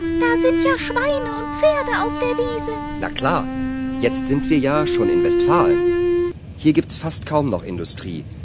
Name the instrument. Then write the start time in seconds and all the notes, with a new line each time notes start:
viola
0.00 E4
0.79 D4
3.17 C4
4.74 F4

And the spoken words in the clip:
da sind ja Schweine und Pferde auf der Wiese. Na klar, jetzt sind wir ja schon in Westfalen. Hier gibt's fast kaum noch Industrie,